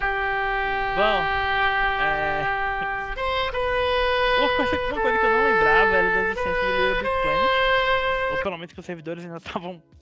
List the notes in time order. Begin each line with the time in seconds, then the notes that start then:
0.00 G4
3.16 C5
3.52 B4
4.95 A4
6.36 B4
7.03 C5